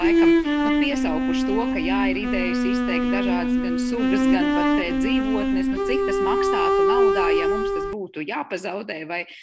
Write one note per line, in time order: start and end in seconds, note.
0.01 0.44 E4
0.44 0.88 D4
0.90 2.21 C4
2.21 3.98 B3
3.98 4.38 C4
4.38 4.82 D4
4.87 5.76 C4
5.76 7.93 G4